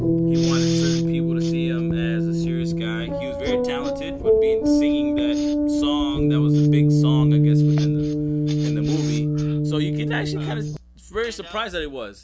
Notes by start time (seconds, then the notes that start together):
0.00 E3
3.06 C#4
3.45 B3
3.81 C#4
4.23 A3
4.60 D4
6.14 D3